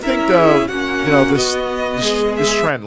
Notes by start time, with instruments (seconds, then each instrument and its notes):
0.00 cello C#4, viola E4, violin A#4 E5
0.36 violin G#4
0.67 cello A#3, viola C#4, violin F#4 F#5
1.35 viola B3, cello B3, violin D#5
2.00 cello G#3, violin G#4
2.36 violin E5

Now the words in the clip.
think um, you know this this this trend?